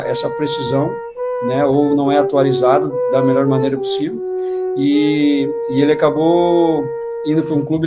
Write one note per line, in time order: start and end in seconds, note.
0.02 1.15 A#4
1.15 1.73 B4
1.73 2.02 A4
2.03 2.32 G4
2.32 2.89 F#4
2.89 3.44 B4
3.44 3.72 A4
3.75 4.04 G4
4.06 4.90 F#4
4.90 5.18 G#4
5.19 7.77 A#4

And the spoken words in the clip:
essa precisão, né, ou não é atualizado da melhor maneira possível. E, e ele acabou indo para um clube